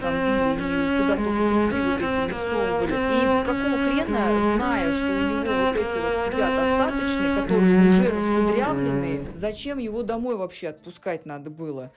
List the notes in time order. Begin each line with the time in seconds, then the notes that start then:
0.00 C4
0.59 C#4
1.16 G#3
1.71 C#4
2.00 C4
2.31 A#3
2.90 C4
3.45 C#4
4.07 G#3
4.60 C#4
5.45 C4
5.76 A#3
6.31 C4
6.88 C#4
7.48 F#3
8.06 G#3
8.66 C#3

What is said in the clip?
там били и куда только кресты вот эти не всовывали. И какого хрена, зная, что у него вот эти вот сидят остаточные, которые уже раскудрявленные, зачем зачем его домой вообще отпускать надо было?